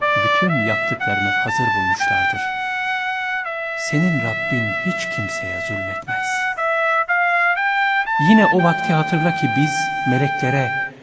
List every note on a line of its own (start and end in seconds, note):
0.00 0.48 D5
0.48 0.98 E5
0.99 1.47 F#5
1.47 1.97 A5
1.99 2.34 G5
2.34 3.44 F#5
3.44 6.05 E5
6.07 6.56 F#5
6.56 7.06 E5
7.08 7.56 F5
7.56 8.05 G5
8.06 8.55 A5
8.57 10.91 G5